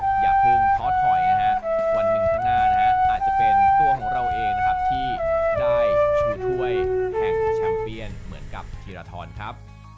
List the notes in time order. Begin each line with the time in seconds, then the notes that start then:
0.00 G5
0.81 F#5
1.61 E5
2.38 F#5
3.19 G5
3.99 F#5
5.17 E5
5.55 D5
6.35 F#4
7.13 A4